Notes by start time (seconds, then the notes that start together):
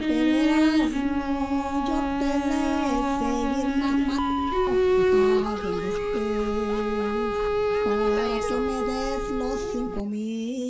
0.00 D#4
0.92 C#4
4.52 F#4
5.44 G#4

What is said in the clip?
Pero eras, no, yo te le seguir mamá a donde estés. Para que me des los cinco mil.